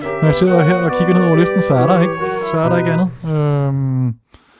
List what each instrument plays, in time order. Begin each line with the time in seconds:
0.00 tuba C#4, trombone G4, horn A#4, trumpet E5
0.23 tuba B3, horn B4
0.46 tuba A#3, trombone F#4, horn C#5, trumpet F#5
0.88 tuba B3, horn B4, trumpet D5
1.12 horn A#4
1.31 tuba G3, trombone G4, horn B4
1.76 tuba E3, trumpet C#5
2.18 tuba F#3, trombone F#4, horn A#4
2.41 trombone E4
2.60 tuba B2, trombone D#4, horn F#4, trumpet B4